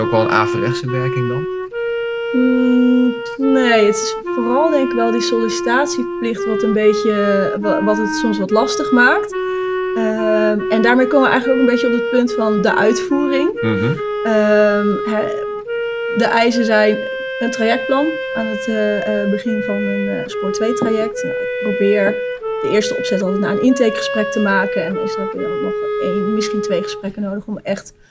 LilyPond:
\new Staff \with { instrumentName = "clarinet" } { \time 4/4 \tempo 4 = 71 f'4 fis'4 ais'2 | a'4 f'2~ f'8 g'8 | gis'4 dis'4 gis'4 fis'4 | f'8 fis'8 gis'8 ais'4 gis'8 fis'8 f'8 |
ais'8 gis'2 ais'4 c''8~ | c''2. b'4 | gis'4 b'4. a'8 b'8 gis'8 | cis''4 b'8 a'8 gis'2 | }